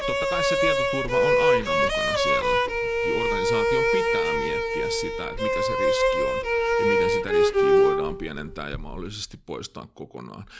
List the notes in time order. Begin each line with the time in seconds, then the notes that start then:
0.00 C#5
1.08 B4
1.65 C#5
1.89 D#5
2.16 C#5
2.41 B4
2.68 A#4
5.37 C5
6.43 A#4
7.27 G#4
7.53 G4